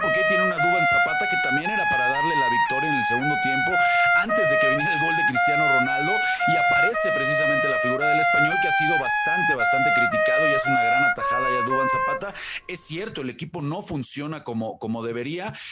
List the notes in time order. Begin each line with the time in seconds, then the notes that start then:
0.00 D#5
0.57 F5
1.07 F#5
1.63 G#5
2.14 A#5
2.67 G#5
3.20 F#5
3.71 F5
4.28 D#5
4.78 G#5
5.34 F5
5.85 F#5
6.38 F5
6.93 D#5
8.00 F5
8.49 G5
9.03 G#5
9.58 F5
10.10 D#5
10.64 F5
11.18 C#5
11.69 C5